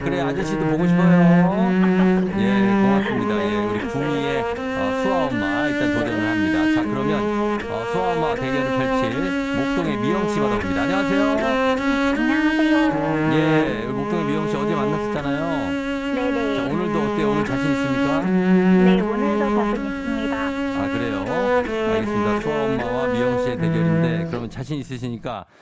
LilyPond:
\new Staff \with { instrumentName = "cello" } { \time 4/4 \tempo 4 = 79 cis8 dis8 f4 fis4 g4 | gis4 ais4 c'4 d'4 | dis'4 gis4 ais4 c'4 | cis'4 gis4 cis'4 c'8 cis'8 |
dis'4 dis4 gis2 | cis'2 gis4 cis'4 | fis4 gis4 cis'2 | b8 a8 gis8 a8 b4 e4 | }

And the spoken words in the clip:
그래, 아저씨도 보고 싶어요. 예, 고맙습니다. 네. 예, 우리 구미의 어, 수아 엄마 일단 도전을 네. 합니다. 자, 그러면 어, 수아 엄마 대결을 펼칠 목동의 미영 씨 받아봅니다. 안녕하세요. 네, 안녕하세요. 예, 우리 목동의 미영 씨 어제 만났었잖아요. 네네. 자, 오늘도 어때요? 오늘 자신 있습니까? 네, 오늘도 자신 있습니다. 아, 그래요? 알겠습니다. 수아 엄마와 미영 씨의 대결인데, 그러면 자신 있으시니까